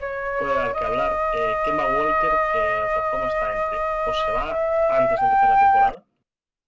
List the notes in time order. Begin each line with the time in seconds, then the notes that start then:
0.00 C#5
0.73 D#5
4.46 E5
5.16 G5